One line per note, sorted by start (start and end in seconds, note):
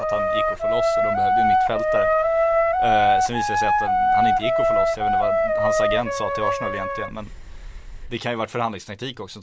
0.00 0.55 D#5
0.59 1.14 E5
1.14 1.69 F#5
1.71 2.22 D#5
2.22 2.73 E5
2.73 3.27 F#5
3.33 3.85 G#5
3.85 4.40 F#5
4.41 4.95 E5
4.98 5.21 F#5
5.21 5.47 E5
5.47 6.02 D#5
6.04 7.13 C#5